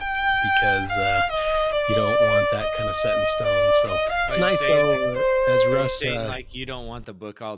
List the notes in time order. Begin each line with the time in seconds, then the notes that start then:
0.00 G5
0.89 F5
1.29 D#5
1.72 D5
2.59 D#5
3.44 D5
3.88 D#5
4.09 F5
4.30 D5
5.14 C5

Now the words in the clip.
because uh, you don't want that kind of set in stone. So it's nice though, that, as Russ uh, like you don't want the book all